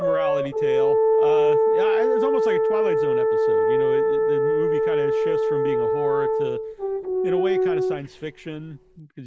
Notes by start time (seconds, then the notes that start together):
0.00 C#5
0.51 A4
6.78 G4
7.03 F#4